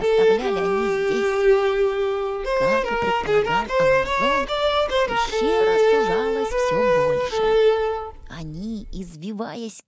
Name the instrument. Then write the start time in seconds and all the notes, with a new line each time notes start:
violin
0.00 A4
0.42 G4
2.44 C5
2.84 A#4
3.26 G#4
3.44 A#4
3.68 C5
4.05 C#5
4.48 D5
4.89 C5
5.08 A#4
5.31 A4
6.50 B4
7.29 A4